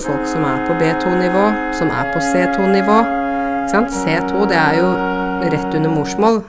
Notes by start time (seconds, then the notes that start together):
0.00 C4 D#4 G#4 F#5
1.94 C#4 F5
2.94 C#3
3.89 F#3 A#4 F#5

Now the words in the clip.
folk som er på B2-nivå, som er på C2-nivå. C2 det er jo rett under morsmål.